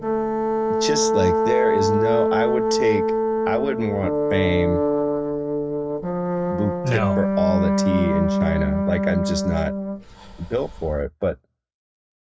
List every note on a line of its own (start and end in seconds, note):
0.00 4.00 A3
4.00 6.00 D3
6.01 6.98 F3
6.98 9.98 G3